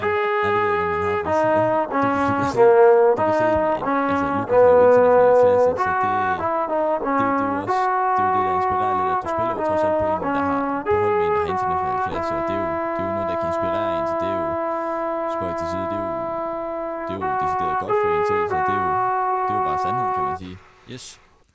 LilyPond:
\new Staff \with { instrumentName = "trombone" } { \time 4/4 \tempo 4 = 94 gis'2 dis'4 cis'4 | ais4 dis'4 cis'4 b4~ | b4 fis'4 e'8 dis'8 cis'4 | fis'2~ fis'8 e'8 dis'4 |
cis'4 gis'4 fis'4 e'4~ | e'1~ | e'2. fis'4 | gis'4 fis'2. | }